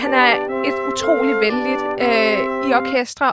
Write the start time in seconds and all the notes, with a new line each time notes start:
0.00 B3 D4 G4 D5
0.47 C4 E5
0.99 A3 A4 F5
1.48 B3 D4 G4 D5
1.98 C4 E5
2.73 F5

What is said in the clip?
han er et utrolig vældigt øh, i orkestre